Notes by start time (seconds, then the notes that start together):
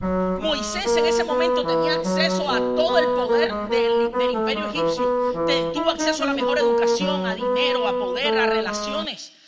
0.01 F#3
0.39 G#3
0.84 A#3
1.27 B3
1.63 E3
2.03 F#3
2.47 B2
2.86 B3
3.27 A#3
3.48 G#3
3.68 A#3
4.12 B3
4.32 A3
4.53 G#3
4.74 E3
4.95 B3
5.33 E3
5.74 E4
5.98 D#4
6.18 C#4
6.37 B3
6.58 A#3
6.98 F#3
7.38 B3
8.22 A3
8.65 G#3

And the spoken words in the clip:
Moisés en ese momento tenía acceso a todo el poder del, imperio egipcio, tuvo acceso a la mejor educación, a dinero, a poder, a relaciones,